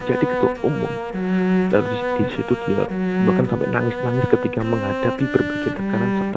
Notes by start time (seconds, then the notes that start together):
0.00 B3
0.56 A#3
1.13 F#3
1.71 B3
2.34 A#3
2.89 F#3
3.45 B3
4.62 C4
5.19 D4
5.76 G3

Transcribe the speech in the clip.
jadi ketua umum, lalu di, di situ dia bahkan sampai nangis-nangis ketika menghadapi berbagai tekanan serta